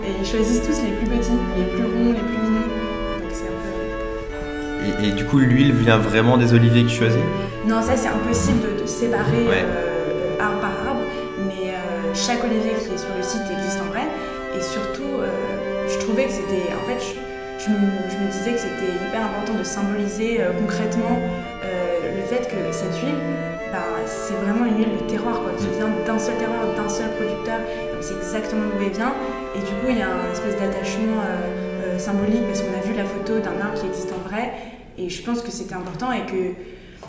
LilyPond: <<
  \new Staff \with { instrumentName = "violin" } { \time 4/4 \tempo 4 = 56 cis''4 d''4 e''8 d''8 cis''4 | fis''4 e''4 d''4 cis''4 | d''1 | g''4 e''4 d''4 ais''4 |
g''2. f''4~ | f''4 e''2 d''4~ | d''2. e''4~ | e''4 d''2. | }
  \new Staff \with { instrumentName = "violin" } { \time 4/4 a'2 b'4 a'4~ | a'2~ a'8 b'8 a'4~ | a'2. b'8 c''8 | d''4. c''8 b'8 c''8 d''4 |
e''2. c''4 | d''2 cis''4 a'4~ | a'2~ a'8 b'8 c''4~ | c''2 b'4 a'4 | }
  \new Staff \with { instrumentName = "viola" } { \time 4/4 e'4 fis'4 e'2 | d'4 e'4 fis'4 e'4 | fis'2. g'4~ | g'1~ |
g'2. a'4 | ais'2 a'8 g'8 f'4~ | f'2. g'4 | a'2~ a'8 g'4 fis'8 | }
  \new Staff \with { instrumentName = "cello" } { \time 4/4 a4 fis4 gis4 a4 | d'4 cis'4 d'8 g8 a4 | d2. g8 a8 | b8 g8 c'4 g2 |
c'2. f4 | ais4 e4 a4 d4~ | d2 d'4 c'8 ais8 | a8 g8 fis4 g4 d4 | }
>>